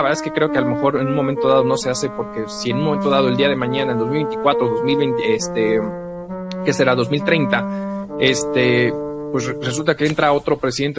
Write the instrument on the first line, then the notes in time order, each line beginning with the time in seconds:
bassoon
0.00 D#4
0.45 D4
0.91 C4
1.34 A#3
1.80 G#3
2.68 G3
3.59 A3
4.49 A#3
5.38 F3
6.27 F#3
7.17 G3
8.07 D3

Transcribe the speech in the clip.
verdad es que creo que a lo mejor en un momento dado no se hace porque si en un momento dado el día de mañana, en 2024, 2020, este, ¿qué será? 2030, este, pues resulta que entra otro presidente